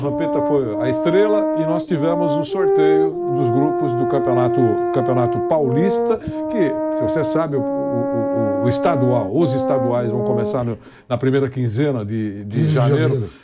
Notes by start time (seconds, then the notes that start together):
0.00 D4
0.60 D#4
1.88 D4
2.48 G4
3.11 F4
5.56 A#3
6.21 D#4
7.45 C#4
9.33 C4
9.95 G#3